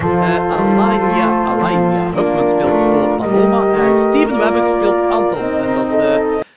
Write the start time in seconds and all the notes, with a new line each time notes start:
0.00 F3 F4 A4 C5
0.55 G3
1.07 A3
1.60 F3
2.13 A#3 D4 F4 A#4
2.69 A3
3.20 G3 G4 A#4 D#5
3.75 A3
4.28 A#3 F4 D5
5.34 C4 D#4 D#5
5.90 A4